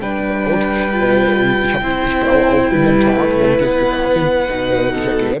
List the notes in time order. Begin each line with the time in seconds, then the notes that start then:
0.00 G3 D4 B4 G5
0.92 F4
1.81 C4 E4 C5
2.71 G3 B4
3.15 A3
3.57 B3 F#5
4.48 B2 D#4
4.93 A4